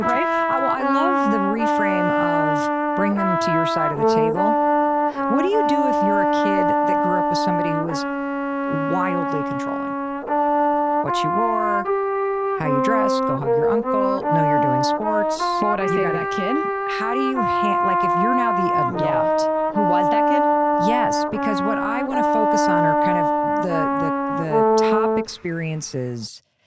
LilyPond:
\new Staff \with { instrumentName = "trombone" } { \time 4/4 \tempo 4 = 76 e'4 cis'4 d'2 | e'4 a8 d'4 cis'8 d'4~ | d'2 cis'2~ | cis'4 d'4 f'4 g'4 |
c'4 ais8 c'8 d'4 dis'8 f'8 | g'2 f'2 | dis'4 d'2 cis'4 | d'2 cis'4 a4 | }